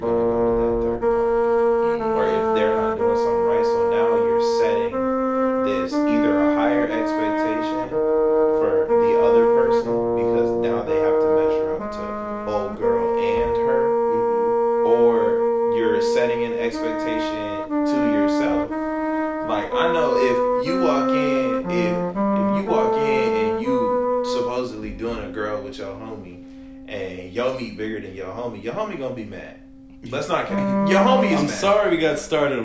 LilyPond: \new Staff \with { instrumentName = "bassoon" } { \time 4/4 \tempo 4 = 61 ais,4 ais4 a4 ais4~ | ais4 c'4 d'4 dis'4 | dis4 ais4 ais,4 dis4 | gis4 ais2.~ |
ais4 dis'4 d'4 dis'4 | b4 c'4 f8 g8 a4 | b4 c'2.~ | c'2. g4 | }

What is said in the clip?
gonna go to that third party, Mhm. or if they're not doing something right, so now you're setting this either a higher expectation for the other person because now they have to measure up to old girl and her Mm-hmm. or you're setting an expectation to yourself. Like I know if you walk in, if if you walk in and you supposedly doing a girl with your homie, and your meat bigger than your homie, your homie gonna be mad. Let's not count. Your homie is I'm mad. sorry we got started